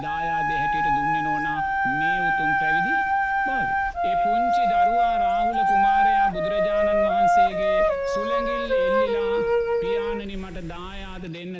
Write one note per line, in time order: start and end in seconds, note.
0.00 1.55 G#5
1.55 3.92 G5
3.93 5.51 F5
5.52 6.31 G5
6.32 7.09 D#5
7.09 7.48 F5
7.50 7.88 D#5
7.88 8.67 C#5
8.68 9.06 C5
9.06 10.25 A#4